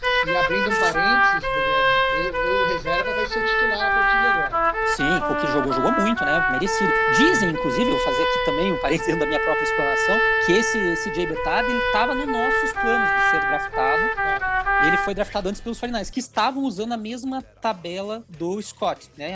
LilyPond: \new Staff \with { instrumentName = "oboe" } { \time 4/4 \tempo 4 = 127 b'8 c''8 b'8 a'8 g'4 c''4~ | c''4 b'4 c''8 b'8 a'4 | g'4. e'8 a'8 fis'8 d'4 | e'4 fis'4 a'2 |
b'2. a'4~ | a'1 | b'2 a'4 g'4~ | g'4 a'4 g'8 fis'8 g'4 | }